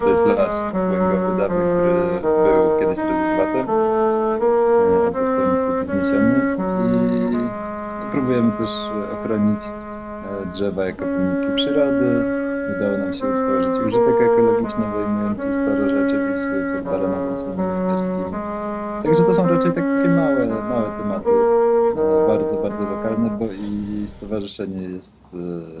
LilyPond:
\new Staff \with { instrumentName = "bassoon" } { \time 4/4 \tempo 4 = 82 ais8 gis8 fis4 f4 dis4 | dis'4 a4 ais4 c'4 | cis'4 fis4 gis2~ | gis2. cis'4~ |
cis'2 c'4 ais4 | gis4 cis'2 cis4 | fis4 gis4 ais8 c'8 cis'4 | gis4 ais4 dis4 gis4 | }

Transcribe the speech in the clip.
to jest las łęgowy dawny, który był kiedyś rezerwatem, e, a został niestety zniesiony i próbujemy też ochronić e, drzewa jako pomniki przyrody. Udało nam się utworzyć użytek ekologiczny obejmujący starorzecze Wisły pod Baranowem Sandomierskim. Także to są raczej takie małe, małe tematy bardzo, bardzo lokalne, bo i stowarzyszenie jest